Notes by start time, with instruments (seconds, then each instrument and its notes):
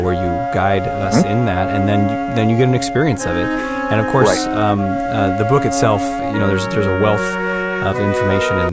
0.00 bassoon C#3, cello C#4, trumpet G#4, flute F5
3.17 bassoon C4, cello D#4, flute G#5
3.61 cello C#4
4.00 cello D#4
4.34 flute F#5
4.76 bassoon C#4, cello C#4, flute F5
5.53 bassoon C#3
6.32 bassoon F#3, trumpet A#4, flute C#5
7.14 cello F#4
7.91 bassoon B3, trumpet B4, flute D#5
8.29 trumpet A#4